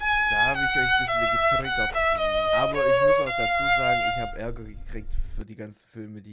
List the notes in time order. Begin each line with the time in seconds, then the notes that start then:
0.00 G#5
0.54 F#5
1.08 E5
1.64 F#5
1.94 E5
2.17 D#5
2.74 C#5
3.26 F5